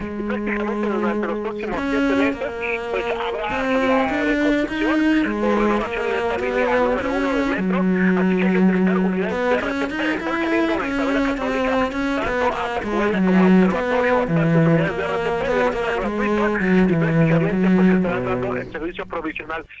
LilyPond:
\new Staff \with { instrumentName = "cello" } { \time 4/4 \tempo 4 = 103 gis2. cis'4 | ais2 c'4 d'4 | dis'4 gis4 ais4 b4 | cis'4 fis2. |
b8 cis'8 dis'8 e'4 cis'4 c'8~ | c'8 cis'8 b8 ais8 gis8 fis4 b8~ | b8 e4 ais4 b8 ais8 gis8~ | gis8 fis8 e4 fis4 b,4 | }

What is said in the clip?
y prácticamente durante los próximos siete meses, pues habrá la reconstrucción o renovación de esta línea número uno del metro. Así que hay que utilizar unidades de RTP. Están saliendo de Isabela Católica tanto a Tacubaya como a Observatorio, bastantes unidades de RTP de manera gratuita y prácticamente pues estarán dando el servicio provisional.